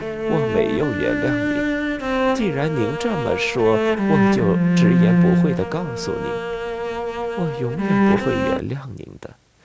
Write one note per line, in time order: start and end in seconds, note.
0.00 0.80 A3
0.80 2.00 D4
2.00 2.38 C4
2.38 3.58 A#3
3.58 3.97 A3
3.97 4.37 G3
4.39 5.57 F3
5.57 7.77 A#3
7.77 8.17 G3
8.19 8.59 C4